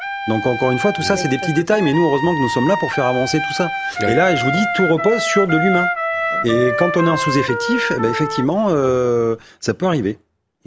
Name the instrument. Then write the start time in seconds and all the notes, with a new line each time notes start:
trumpet
0.00 G5
1.69 G#5
1.93 A#5
2.92 G5
3.94 F5
4.97 E5
5.48 F5
5.95 E5
6.47 D5
6.98 C5
7.48 A#4
7.98 A4